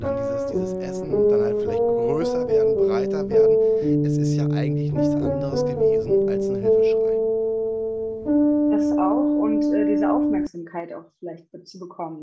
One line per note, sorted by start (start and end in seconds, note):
0.02 0.53 C#4
0.53 1.08 F#3
1.11 1.66 G#3
1.67 2.20 A#3
2.20 2.47 B3
2.47 2.75 A3
2.75 3.30 G3
3.30 3.81 A3
3.81 4.91 D3
4.94 5.22 D4
5.24 5.51 C#4
5.52 5.76 B3
5.76 6.04 A3
6.08 6.62 G3
6.62 8.25 A3
8.25 10.45 D4